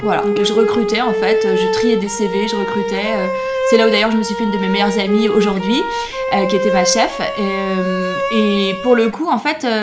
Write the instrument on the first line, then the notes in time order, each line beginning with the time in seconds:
violin
0.00 G#4
1.01 A4
2.05 A#4
3.03 C5
4.06 A#4
5.05 G#4
5.58 A#4
6.11 C5
7.09 C#5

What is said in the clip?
Voilà. Je recrutais en fait, je triais des CV, je recrutais. Euh, c'est là où d'ailleurs je me suis fait une de mes meilleures amies aujourd'hui, qui était ma chef. Et, pour le coup, en fait,